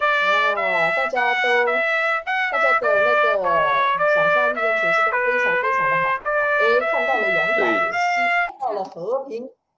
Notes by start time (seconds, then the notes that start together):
0.00 D5
0.56 E5
1.15 F#5
1.66 E5
2.25 F#5
2.53 E5
2.83 D5
3.43 C#5
3.98 D5
4.55 E5
5.11 B4
5.62 C5
6.24 D5
6.80 E5
7.92 F5